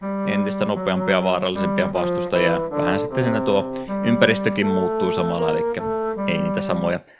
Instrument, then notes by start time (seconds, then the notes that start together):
bassoon
0.01 G3
0.73 F#3
1.54 G3
1.92 F3
2.31 E3
2.69 D3
3.08 C3
3.87 G3
4.60 A3
5.36 A#3
5.78 A3
6.15 G3